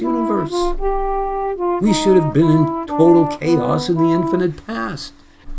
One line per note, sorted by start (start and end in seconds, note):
0.00 0.48 E4
0.48 0.74 F4
0.77 1.55 G4
1.55 1.81 F4
1.82 2.34 D#4
2.36 2.85 E4
2.85 3.37 D4
3.40 3.92 B3
3.92 4.44 E4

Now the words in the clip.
universe. We should have been in total chaos in the infinite past.